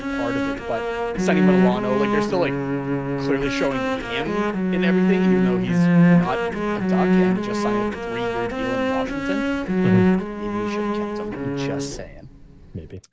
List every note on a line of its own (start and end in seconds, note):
0.00 0.57 C#4
0.58 1.14 A#3
1.17 1.72 F#3
1.72 2.28 G#3
2.28 3.42 C#3
3.43 3.71 C#4
3.71 4.00 C4
4.01 4.26 A#3
4.26 4.53 G#3
4.53 5.67 F#3
5.68 6.24 F3
6.24 6.52 A#3
6.53 6.80 G#3
6.80 7.36 F#3
7.36 7.92 G#3
7.93 8.50 A#3
8.50 9.07 C4
9.08 9.65 C#4
9.67 10.18 F#3
10.18 11.32 G#3
11.34 11.91 C#3